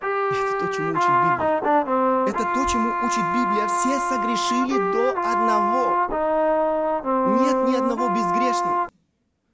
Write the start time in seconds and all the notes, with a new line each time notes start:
0.01 G4
0.95 F4
1.39 D#4
1.64 D4
1.85 C4
2.34 F4
4.70 G4
5.15 F4
6.11 D#4
7.03 C4
7.96 F4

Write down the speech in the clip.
Это то, чему учит Библия. Это то, чему учит Библия. Все согрешили до одного. Нет ни одного безгрешного.